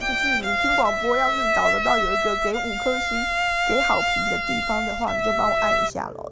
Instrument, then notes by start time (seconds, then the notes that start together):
violin
0.00 G5
0.43 F5
0.84 E5
2.53 F5
5.07 E5